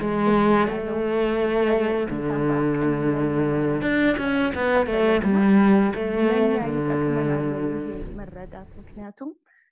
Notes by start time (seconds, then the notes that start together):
0.00 G#3
0.67 A3
2.10 D3
3.81 D4
4.17 C#4
4.54 B3
4.86 A3
5.23 G3
5.94 A3
6.61 D3